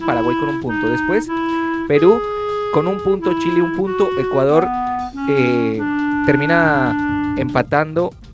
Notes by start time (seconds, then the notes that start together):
0.00 E4
0.66 D#4
1.25 E4
1.92 G#4
3.18 E4
3.83 F#4
4.47 B3
5.12 C#4
5.75 D4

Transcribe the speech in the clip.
Paraguay con un punto. Después Perú con un punto, Chile un punto, Ecuador eh, termina empatando